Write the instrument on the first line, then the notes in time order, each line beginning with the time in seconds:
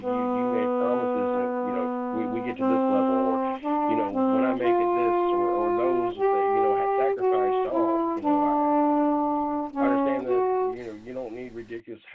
saxophone
0.00 B3
2.55 C4
3.59 D4
4.10 C4
4.58 F4
6.14 G4
7.15 F#4
7.69 E4
8.19 D4
9.71 C#4
10.24 F#4